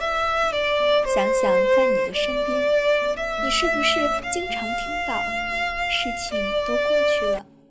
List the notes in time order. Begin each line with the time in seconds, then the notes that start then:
0.00 E5
0.52 D5
1.04 C5
2.13 D5
3.16 E5
4.23 F5
6.31 D5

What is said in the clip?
想想在你的身边，你是不是经常听到“事情都过去了，